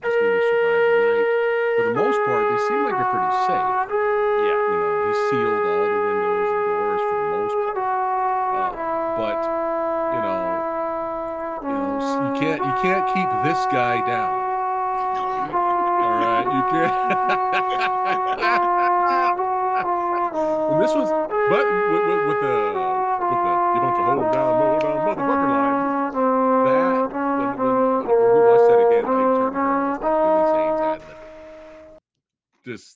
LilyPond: \new Staff \with { instrumentName = "trombone" } { \time 4/4 \tempo 4 = 62 ais'2 gis'4 fis'4 | gis'1 | fis'4 e'2. | cis'4 fis'2. |
f'4 fis'2 f'4 | fis'8 f'8 dis'4 gis'4. fis'8 | f'4 dis'4 cis'4 c'4 | cis'8 c'8 ais4 c'8 cis'8 dis'4 | }